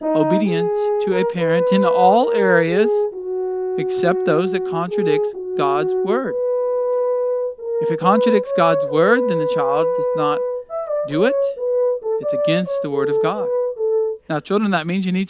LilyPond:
\new Staff \with { instrumentName = "horn" } { \time 4/4 \tempo 4 = 135 dis'4 gis'4. ais'8 b'4~ | b'4 ais'4 gis'4 fis'4~ | fis'2. gis'4 | fis'2 b'2~ |
b'4 ais'4 b'4 cis''4 | b'1 | e''8 d''8 cis''4 b'4 a'8 d''8~ | d''8 cis''8 a'4 b'4 a'4 | }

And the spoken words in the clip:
obedience to a parent in all areas except those that contradict God's word. If it contradicts God's word, then the child does not do it. It's against the word of God. Now, children, that means you need